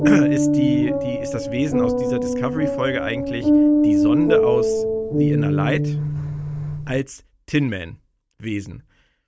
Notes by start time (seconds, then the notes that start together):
0.00 D4
0.84 C#4
1.72 B3
2.56 C#4
3.42 D4
4.26 A3
5.11 D3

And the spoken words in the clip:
ist, die, die, ist das Wesen aus dieser Discovery-Folge eigentlich die Sonde aus The Inner Light als Tin Man-Wesen.